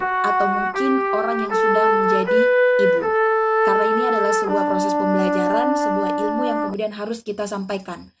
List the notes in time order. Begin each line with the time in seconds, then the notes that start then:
0.00 F#4
0.74 G4
1.50 A4
2.26 B4
3.02 A4
4.48 D4